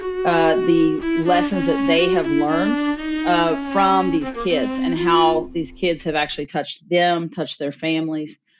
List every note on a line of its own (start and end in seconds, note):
0.00 0.99 F#4
1.02 1.25 E4
1.25 1.50 D4
1.51 1.97 C#4
1.97 2.22 F#4
2.24 2.48 E4
2.48 2.97 D4
2.97 3.46 D#4
3.46 4.21 C#4
4.21 4.33 C4
4.34 4.47 A#3
4.49 4.95 C4
4.95 5.45 F4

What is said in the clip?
uh, the lessons that they have learned uh, from these kids and how these kids have actually touched them, touched their families,